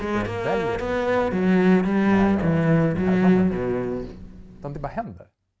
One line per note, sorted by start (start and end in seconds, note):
0.00 0.25 G#3
0.25 0.79 A#3
0.79 1.31 B3
1.31 1.84 F#3
1.84 2.38 G3
2.42 2.96 E3
2.97 3.50 F#3
3.50 4.04 B2